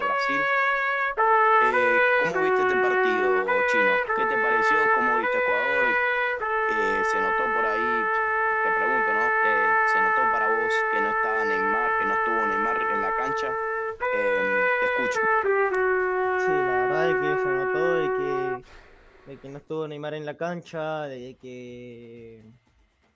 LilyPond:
\new Staff \with { instrumentName = "trumpet" } { \time 4/4 \tempo 4 = 103 cis''2 a'4 b'4 | fis'2 b'4 a'4~ | a'4 b'2 a'4~ | a'1~ |
a'1~ | a'1 | b'2 a'8 g'8 fis'4~ | fis'1 | }